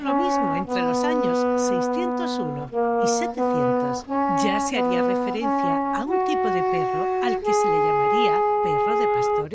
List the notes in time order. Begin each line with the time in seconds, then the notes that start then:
0.00 C#4
0.64 B3
2.69 A#3
3.34 B3
4.05 C#4
4.71 B3
5.37 C#4
6.05 F#4
7.41 G#4